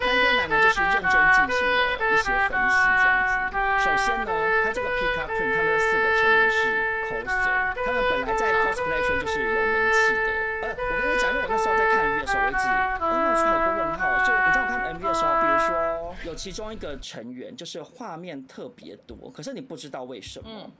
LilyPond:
\new Staff \with { instrumentName = "oboe" } { \time 4/4 \tempo 4 = 120 b'4 a'8 g'8 fis'4 b'4 | a'8 g'8 fis'2 g'4~ | g'8 a'4 b'4 a'4.~ | a'2~ a'8 fis'4 b'8~ |
b'8 a'4 b'4 a'4.~ | a'4. b'4. a'4~ | a'8 g'8 fis'4 e'2 | fis'2 e'2 | }